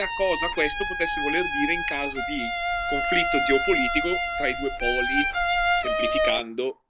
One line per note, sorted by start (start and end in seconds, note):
0.00 0.53 A#5
0.55 2.14 G#5
2.15 4.79 F5
4.79 5.32 G5
5.33 5.83 F5
5.83 6.36 D#5